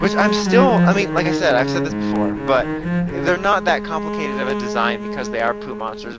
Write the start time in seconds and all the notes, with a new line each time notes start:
0.00 G#3
0.46 F#3
0.69 F3
0.97 D#3
1.44 C#3
1.89 G#2
2.36 C#3
2.59 D#3
2.84 F3
3.09 C#3
3.32 G#3